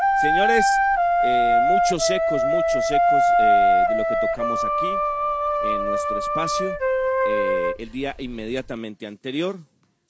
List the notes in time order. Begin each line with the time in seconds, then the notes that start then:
0.00 G5
0.96 F5
1.97 E5
2.92 F5
3.87 E5
4.37 D5
6.79 C5